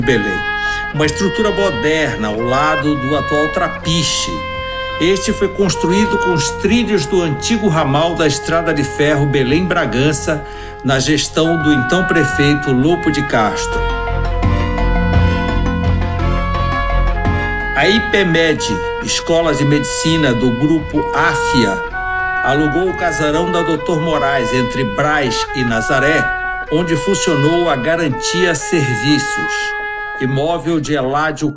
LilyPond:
\new Staff \with { instrumentName = "oboe" } { \time 4/4 \tempo 4 = 63 gis'4 ais'4. c''8 cis''4 | c''2 ais'4 gis'4~ | gis'1 | fis'4. gis'8 ais'4 b'4~ |
b'4 cis''4 gis'4. ais'8 | b'2 ais'4 fis'4 | gis'8 a'8 b'4. a'16 gis'16 fis'4 | b'4. a'8 gis'2 | }